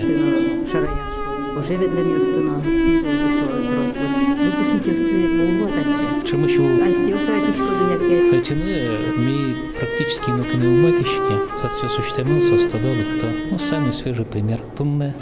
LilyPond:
\new Staff \with { instrumentName = "viola" } { \time 4/4 \tempo 4 = 137 e'4. fis'8 gis'2 | fis'2 e'4 d'4 | b4 cis'4 d'4 e'4~ | e'4 d'4~ d'16 f'4.~ f'16~ |
f'16 d'4 g'4 f'4 dis'8.~ | dis'2~ dis'16 ais'4 gis'8 dis'16~ | dis'16 f'4 g'4 gis'4.~ gis'16 | f'4 dis'2 d'4 | }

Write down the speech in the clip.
стыно шарая швоми. Уже ведь мне стыно никого со трос. Вот выпускники сты волу атачи. Чему еще А стился атишко до яке. Этины ми практически нокины уматищики. Со все существуемым состадали кто. Ну, самый свежий пример. Тунне.